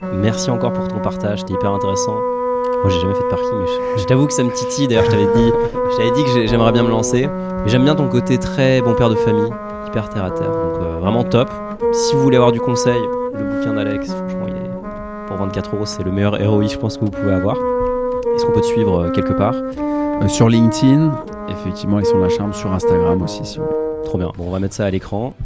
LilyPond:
\new Staff \with { instrumentName = "bassoon" } { \time 4/4 \tempo 4 = 79 fis2 b2~ | b2~ b8 ais4 b8~ | b8 b,4 fis2 b8 | ais8 gis4 e4 fis8 gis8 ais8~ |
ais8 b4 cis'4 fis4 gis8~ | gis4. cis4 cis'8 b4 | ais4 c'4 d'4 dis'4 | gis4 ais8 gis8 ais8 gis,8 dis4 | }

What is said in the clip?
Merci encore pour ton partage. C'était hyper intéressant. Moi, j'ai jamais fait de parking, mais je, je t'avoue que ça me titille. D'ailleurs, je t'avais dit, je t'avais dit que j'ai- j'aimerais bien me lancer. Mais j'aime bien ton côté très bon père de famille, hyper terre à terre. Donc, euh, vraiment top. Si vous voulez avoir du conseil, le bouquin d'Alex, franchement, il est pour 24 euros, c'est le meilleur ROI, je pense, que vous pouvez avoir. Est-ce qu'on peut te suivre euh, quelque part? Euh, sur LinkedIn, effectivement, ils sont de la charme. Sur Instagram aussi, si vous voulez. Trop bien. Bon, on va mettre ça à l'écran.